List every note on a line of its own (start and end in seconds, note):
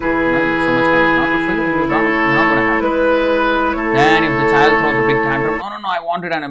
0.00 1.88 E3
0.00 5.60 E4
0.00 1.88 G#4
0.00 1.86 B4
1.88 2.81 A3
1.88 2.82 A4
1.88 2.80 C#5
2.80 3.74 G#3
2.80 3.72 B4
2.80 3.76 B4
3.72 5.62 A3
3.72 5.62 A4
3.72 5.60 C#5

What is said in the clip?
You know, so much candy is not good for you. You don't, you're not going to have it." Then, if the child throws a big tantrum, no, no, no, I want it, and